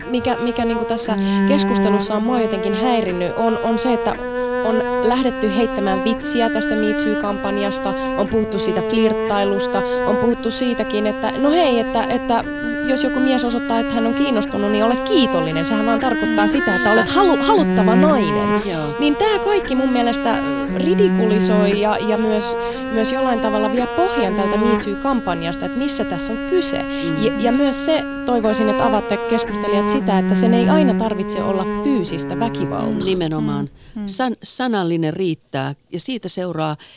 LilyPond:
\new Staff \with { instrumentName = "cello" } { \time 4/4 \tempo 4 = 58 ais4 g4 a4 ais4 | b4 c'4 d'4 c'4 | a4 b4 c'2 | d'4 cis'4 c'4 cis'8 dis'8 |
f'8 cis'8 fis8 gis8 ais4 cis'4 | fis4 ais4 c'4 ais8 gis8 | cis'2.~ cis'8 c'8 | ais8 gis8 fis4 gis4 cis4 | }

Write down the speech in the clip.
mikä, mikä niin tässä keskustelussa on mua jotenkin häirinnyt, on, on se, että on lähdetty heittämään vitsiä tästä Me Too-kampanjasta, on puhuttu siitä flirttailusta, on puhuttu siitäkin, että no hei, että, että jos joku mies osoittaa, että hän on kiinnostunut, niin ole kiitollinen. Sehän vaan tarkoittaa mm, sitä, että olet halu, haluttava nainen. Joo. Niin tämä kaikki mun mielestä ridikulisoi ja, ja myös, myös jollain tavalla vie pohjan tältä Me Too-kampanjasta, että missä tässä on kyse. Mm. Ja, ja myös se, toivoisin, että avaatte keskustelijat sitä, että sen ei aina tarvitse olla fyysistä väkivaltaa. Mm. Nimenomaan. Mm. San, sanallinen riittää ja siitä seuraa,